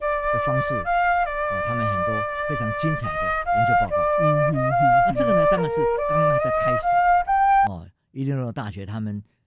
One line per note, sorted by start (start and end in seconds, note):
0.00 0.84 D5
0.84 1.25 F5
1.25 3.02 D5
3.02 3.44 D#5
3.45 3.87 F5
3.89 4.52 D5
4.53 4.70 D#5
4.70 5.12 F5
5.15 5.57 D5
5.57 5.97 A#4
5.97 6.39 D5
6.39 6.81 D#5
6.82 7.24 F5
7.26 7.67 G5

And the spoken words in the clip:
的方式，哦，他们很多非常精彩的研究报告，嗯哼哼。那这个呢，当然是刚刚在开始，哦，伊利诺大学他们